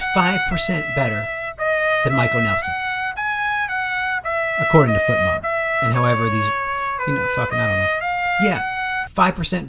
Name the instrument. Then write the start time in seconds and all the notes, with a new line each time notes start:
trumpet
0.00 F#5
0.51 E5
1.58 D#5
2.09 E5
2.61 F#5
3.16 G#5
3.68 F#5
4.23 E5
4.87 D#5
5.42 E5
5.93 C#5
6.98 B4
7.50 D#5
8.00 F5
8.54 F#5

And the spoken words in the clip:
5% better than Michael Nelson. According to FotMob. And however these, you know, fucking, I don't know. Yeah, 5%